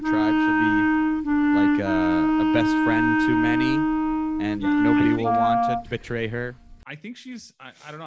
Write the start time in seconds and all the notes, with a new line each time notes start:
0.00 D#4
1.22 D4
1.82 D#4
4.58 D4
5.20 A#3